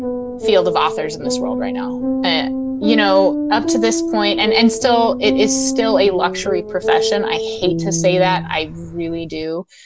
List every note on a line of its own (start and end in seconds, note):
0.00 0.40 B3
0.40 1.20 A3
1.23 2.01 B3
2.01 2.81 C4
2.81 3.61 D4
3.63 4.41 E4
4.41 4.81 A3
4.81 5.21 B3
5.23 6.03 C4
6.03 6.43 F#3
6.44 6.81 G#3
6.81 7.61 A3
7.62 8.42 E3